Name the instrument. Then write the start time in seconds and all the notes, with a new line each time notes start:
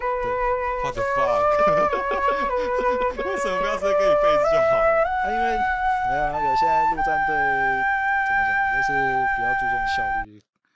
flute
0.00 B4
0.95 C#5
1.26 D5
1.89 C#5
2.49 B4
3.16 C#5
3.80 D5
4.43 E5
5.04 F#5
6.32 A5
6.96 G5